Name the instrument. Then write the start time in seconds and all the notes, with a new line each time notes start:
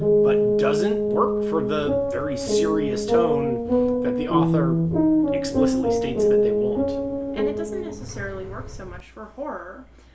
tuba
0.00 G#3
1.86 C#4
2.47 G#3
3.08 A#3
3.69 B3
4.29 E3
4.94 D#4
5.23 C#4
5.54 C4
5.83 A#3
6.16 G#3
6.76 C#4
7.36 G#3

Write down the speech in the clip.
but doesn't work for the very serious tone that the author explicitly states that they want. And it doesn't necessarily work so much for horror.